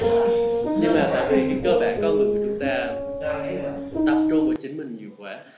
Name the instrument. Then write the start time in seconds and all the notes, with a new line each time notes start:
tuba
0.00 A#3
0.65 D#4
0.96 C#4
1.29 C4
1.64 A#3
1.96 G#3
2.61 C#4
3.95 D#4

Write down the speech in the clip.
Nhưng mà tại vì cái cơ bản con người của chúng ta tập trung vào chính mình nhiều quá.